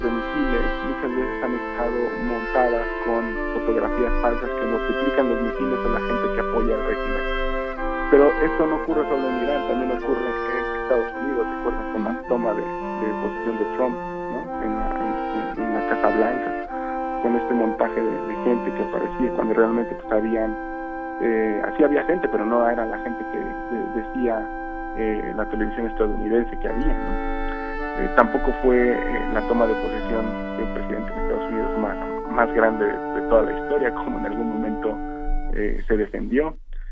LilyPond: <<
  \new Staff \with { instrumentName = "flute" } { \time 4/4 \tempo 4 = 54 c''2. d''4 | e''4 d''4 e''4 c''4 | f''4 g''2 a''4~ | a''4 g''4 f''4 g''4 |
a''2 g''2~ | g''1~ | g''4 fis''2 e''4~ | e''4 fis''2. | }
  \new Staff \with { instrumentName = "oboe" } { \time 4/4 g'4 a'2~ a'8 b'8 | c''4 b'4 c''4 g'4 | c''4 d''4 c''2~ | c''4. ais'8 a'4 c''4~ |
c''1~ | c''1 | a'2 b'2 | a'1 | }
  \new Staff \with { instrumentName = "clarinet" } { \time 4/4 e'2 f'2 | g'2. e'4 | f'2 e'4 f'4~ | f'4 e'4 f'4 e'4 |
f'2 e'2~ | e'1~ | e'4 d'2. | cis'4 d'2. | }
  \new Staff \with { instrumentName = "bassoon" } { \time 4/4 c'4 a4 f'8 e'8 d'4 | c'4 g4 c'4. ais8 | a4 ais4 c'4 f8 g8 | a8 f8 c'4 d'4 c'8 ais8 |
a8 g8 f4 c'2~ | c'1 | cis'4 d'4 b4 g4 | a4 d2. | }
>>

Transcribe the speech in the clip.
de misiles, muchas veces han estado montadas con fotografías falsas que multiplican los misiles o la gente que apoya al régimen. Pero esto no ocurre solo en Irán, también ocurre en Estados Unidos, recuerden con la toma de, posesión de Trump, ¿no? En la, en, la Casa Blanca. con este montaje de, gente que aparecía cuando realmente pues habían eh, así había gente pero no era la gente que decía eh, la televisión estadounidense que había no eh, tampoco fue la toma de posesión de un presidente en Estados Unidos más, más grande de, toda la historia como en algún momento se defendió